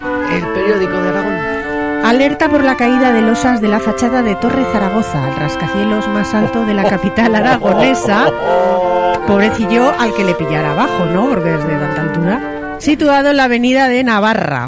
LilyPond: <<
  \new Staff \with { instrumentName = "flute" } { \time 4/4 \tempo 4 = 150 b'4 cis''4 d''4 e''4 | fis''2 a''4 g''4 | f''4 e''4. f''4.~ | f''4 g''2.~ |
g''2 a''8 g''8 f''4 | d''4 e''4 f''4 g''4 | f''4 d''4 e''4 f''8 e''8 | d''4. c''8 ais'4 a'4 | }
  \new Staff \with { instrumentName = "oboe" } { \time 4/4 fis'8 gis'8 a'2.~ | a'2 d''2~ | d''4 c''2.~ | c''1~ |
c''1 | ais'2 c''4 ais'4 | a'4 ais'4 c''2~ | c''8 ais'8 a'4. g'4 fis'8 | }
  \new Staff \with { instrumentName = "clarinet" } { \time 4/4 d'4 e'4 d'4. cis'8 | d'2 f'4 d'4~ | d'4 g'2 a'4~ | a'4 e'2.~ |
e'2 f'8 e'8 f'4~ | f'4 g'4 f'4. e'8 | f'2 g'4 f'4~ | f'8 g'8 d'2. | }
  \new Staff \with { instrumentName = "bassoon" } { \time 4/4 b4 a8 g8 fis8 d8 a4 | d2 d'4 b4~ | b4 c'4 c4 f4~ | f4 c'2.~ |
c'2 f4 a4 | ais4 a8 g8 a4 ais8 c'8 | f4 ais2 a4 | ais4 fis4 g4 d4 | }
>>